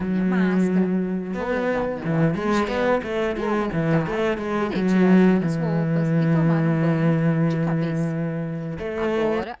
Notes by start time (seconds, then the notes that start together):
0.00 F#3
1.33 B3
2.04 E3
2.34 G#3
2.67 B3
3.03 A3
3.36 G#3
3.72 E3
4.06 A3
4.37 G#3
4.74 F#3
5.41 E3
8.78 A3